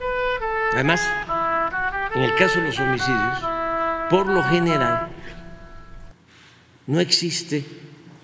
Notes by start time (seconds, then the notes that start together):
0.00 B4
0.40 A4
0.82 G#4
1.27 E4
1.71 F#4
1.91 G4
2.10 A4
2.75 G4
2.98 F#4
3.40 E4
4.25 F#4
4.66 E4